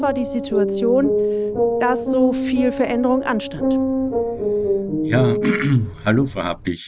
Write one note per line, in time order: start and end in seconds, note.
0.00 0.50 C#4
0.50 1.02 G3
1.02 1.54 G#3
1.55 2.05 A#3
2.05 2.54 C4
2.54 3.57 C#4
3.59 4.11 C4
4.12 4.37 A#3
4.40 4.64 G#3
4.64 4.88 G3
4.88 5.13 D#3
5.13 5.64 G#3